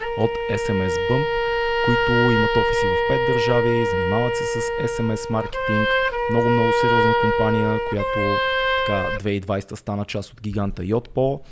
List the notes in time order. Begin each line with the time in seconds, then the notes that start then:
0.00 A#4
5.53 C5
6.11 A#4
7.98 C5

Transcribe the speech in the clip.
от SMS Bump които имат офиси в пет държави, занимават се с SMS маркетинг, много много сериозна компания, която така 2020 стана част от гиганта Yotpo.